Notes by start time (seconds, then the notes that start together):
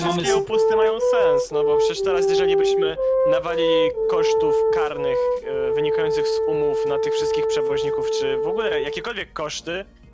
0.00 F4
0.23 G4
0.49 A4
0.97 B4
1.50 A4
1.95 G4
2.95 C5
3.45 B4
3.93 A4
4.92 B4
5.42 A4